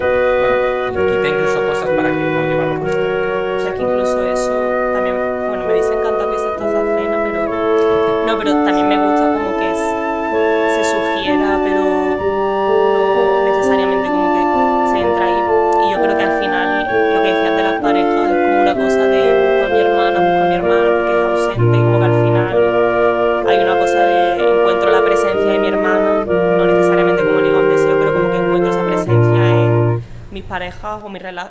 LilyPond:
<<
  \new Staff \with { instrumentName = "flute" } { \time 4/4 \tempo 4 = 64 dis''4 cis''4 b'4 cis''4 | dis''2. e''4 | cis''4 fis''4 a''2~ | a''4 ais''2 a''4 |
ais''8 a''8 g''2 f''4 | e''4 f''4 d''4 ais'4 | d''4 f''4 d''4 dis''4 | d''4 c''2 ais'4 | }
  \new Staff \with { instrumentName = "clarinet" } { \time 4/4 b'4 ais'4 b'4 ais'4 | b'1 | a'2. cis''4 | d''1~ |
d''2 cis''4 a'8 b'8 | c''2 ais'4 f'4 | ais'4 c''4 ais'4. a'8 | ais'2~ ais'8 a'8 f'4 | }
  \new Staff \with { instrumentName = "horn" } { \time 4/4 fis'1~ | fis'2. e'4~ | e'4 d'4 e'2 | fis'4 g'2 f'4~ |
f'4 e'8 d'8 e'4 f'4 | g'4 f'2 d'4 | f'2. dis'4 | f'4 g'4 f'8. dis'16 d'4 | }
  \new Staff \with { instrumentName = "tuba" } { \time 4/4 b4 fis4 dis4 fis4 | b2 a4 gis4 | a4 d'4 cis'4 a4 | d'4 g8 a8 ais8 c'8 d'8 c'8 |
ais8 a8 ais4 a4 d'4 | c'8 ais8 a8 f8 ais4 ais,4 | ais4 a4 ais8 a8 g4 | f4 dis4 f4 ais,4 | }
>>